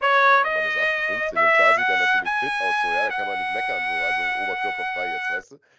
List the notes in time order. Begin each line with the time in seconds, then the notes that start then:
0.01 C#5
0.44 D#5
1.35 E5
1.77 F#5
2.24 G#5
3.09 F#5